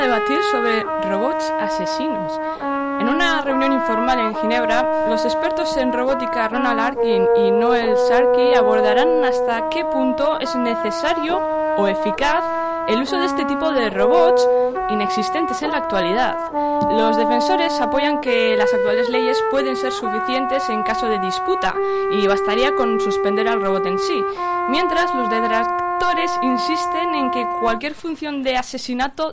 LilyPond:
\new Staff \with { instrumentName = "trombone" } { \time 4/4 \tempo 4 = 69 gis'4 dis'2 cis'4 | e'4 dis'2 e'8 cis'8 | ais4 b2 dis'4 | e'4 dis'4 e'4 cis'4 |
b4 fis'4 e'4 d'4~ | d'4 b'4 a'8 g'8 fis'4~ | fis'4 g'2. | f'1 | }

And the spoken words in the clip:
debatir sobre robots asesinos. En una reunión informal en Ginebra, los expertos en robótica Ronald Arkin y Noel Sarkey abordarán hasta qué punto es necesario o eficaz el uso de este tipo de robots inexistentes en la actualidad. Los defensores apoyan que las actuales leyes pueden ser suficientes en caso de disputa y bastaría con suspender al robot en sí, mientras los detractores insisten en que cualquier función de asesinato